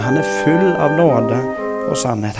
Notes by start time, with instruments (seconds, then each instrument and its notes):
0.00 tuba G3, trombone D4, horn B4, trumpet G5
1.02 tuba C4, trombone D#4, horn G4, trumpet D#5
1.55 tuba G#3, trombone C4, horn C5